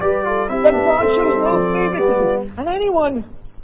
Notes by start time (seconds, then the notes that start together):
0.00 G3 G4 B4 D5
0.24 F4 A4
0.48 C4 E4 G4 E5
0.70 B3 D4
0.98 A3 C4 A4
1.22 G3
1.44 F3 D5
1.95 G3 B3 G4
2.18 F4